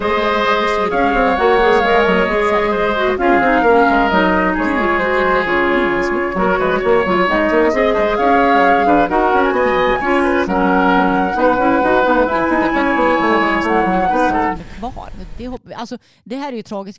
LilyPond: <<
  \new Staff \with { instrumentName = "flute" } { \time 4/4 \tempo 4 = 132 dis''2 f''4 fis''4 | f''8 dis''2~ dis''8 f''4~ | f''4 dis''4 cis''4 c''4 | cis''1 |
dis''2 f''2 | fis''8. gis''2~ gis''16 fis''4~ | fis''2. gis''4~ | gis''2 fis''2 | }
  \new Staff \with { instrumentName = "oboe" } { \time 4/4 c''2 cis''2~ | cis''2 c''4 gis'4 | ais'2 gis'2~ | gis'2 ais'8 b'8 cis''4~ |
cis''4 dis''8 c''8 cis''4. b'8 | ais'4 dis''4 cis''8 b'8 ais'4~ | ais'4 b'2. | cis''2. b'8 a'8 | }
  \new Staff \with { instrumentName = "clarinet" } { \time 4/4 gis'2. fis'8 gis'8 | ais'4 gis'4. fis'8 f'8 dis'8 | cis'4 dis'4. f'8 fis'4 | f'2 fis'4. f'8 |
dis'4 gis'2. | fis'2 f'4 cis'4~ | cis'4 dis'8 e'8 fis'8 dis'8 e'4~ | e'2. dis'4 | }
  \new Staff \with { instrumentName = "bassoon" } { \time 4/4 gis2 cis'8 c'8 ais4 | gis8 fis8 gis2 cis'8 c'8 | ais8 gis8 fis4 gis2 | cis2 fis8 gis8 ais8 fis8 |
gis8 ais8 c'8 gis8 cis'4. d'8 | dis'8 cis'8 b4 cis'4 fis4~ | fis4 b8 cis'8 dis'8 b8 e'8 dis'8 | cis'8 b8 a8 gis8 a8 fis8 b8 gis,8 | }
>>